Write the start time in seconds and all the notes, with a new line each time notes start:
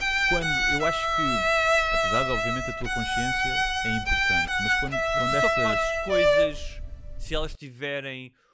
0.00 G5
0.41 F#5
0.80 E5
2.84 F#5
4.05 G5
4.47 F#5
4.91 E5
6.09 D5